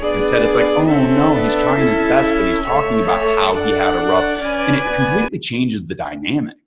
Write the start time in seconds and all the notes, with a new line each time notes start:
0.00 B3 D4 G#4 D5
0.87 C4 C#4 A4 E5
1.33 B3 D4
1.76 C#4 E4
2.65 A3 A4 C#5
3.53 D4 D5 F#5
4.39 C#4 B4 G#5
4.87 B3